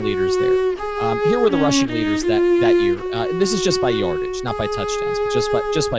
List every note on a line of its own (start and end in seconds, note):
0.00 0.74 F#4
0.78 1.49 G#4
1.49 1.86 C#4
1.89 2.22 D#4
2.22 2.96 F4
2.98 4.46 F#4
4.46 5.94 G#4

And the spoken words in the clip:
leaders there, um, here were the rushing leaders that that year. Uh, this is just by yardage, not by touchdowns, but just by just by